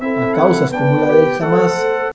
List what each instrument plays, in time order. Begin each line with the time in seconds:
0.00 tuba C4, trombone E4, horn A4, trumpet E5
0.34 trumpet F#5
0.70 tuba B3, trombone D4, horn B4, trumpet G5
1.08 trombone G4
1.40 tuba A3, trombone A4, horn C5, trumpet F#5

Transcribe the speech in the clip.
a causas como la del Hamas,